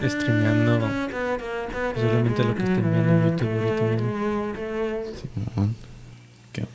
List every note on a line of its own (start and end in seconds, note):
0.00 0.81 D4
0.81 1.09 C#4
1.12 1.39 B3
1.39 1.68 A#3
1.73 1.95 B3
1.95 2.24 A3
2.27 2.56 G#3
2.57 2.82 F#3
2.82 3.39 E3
3.42 3.97 A3
3.97 4.55 G#3
4.55 5.12 A3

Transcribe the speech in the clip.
streameando posiblemente lo que estén viendo en YouTube ahorita mismo. Simón. Que